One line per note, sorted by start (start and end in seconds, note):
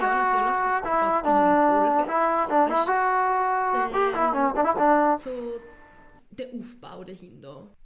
0.00 0.83 F#4
0.84 1.24 E4
1.24 2.06 D4
2.07 2.48 E4
2.49 2.69 D4
2.69 2.86 E4
2.86 3.90 F#4
3.93 4.13 G4
4.13 4.33 E4
4.33 4.53 C#4
4.56 4.64 D4
4.64 4.74 E4
4.78 5.19 D4